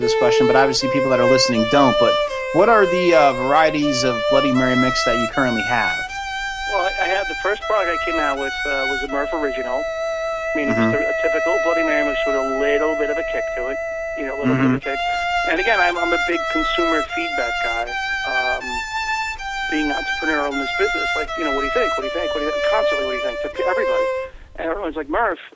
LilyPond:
\new Staff \with { instrumentName = "violin" } { \time 4/4 \tempo 4 = 79 a'4 c''4 d''4 c''4~ | c''4 d''4 e''4 fis''4 | g''2 e''4 fis''4 | e''1~ |
e''2.~ e''8 f''8~ | f''8 g''8 f''8 e''4 f''4 g''8~ | g''8 a''4 g''4. f''4 | e''4 d''2 c''4 | }